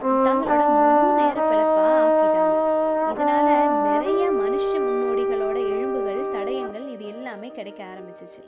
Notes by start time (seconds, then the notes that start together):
0.00 C4
0.47 D4
1.35 D#4
3.15 D4
4.04 G4